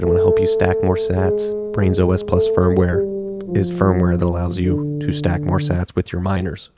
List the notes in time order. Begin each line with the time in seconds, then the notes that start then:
0.01 A3
1.14 G#3
2.30 A3
2.91 G3
3.47 F3
4.62 D3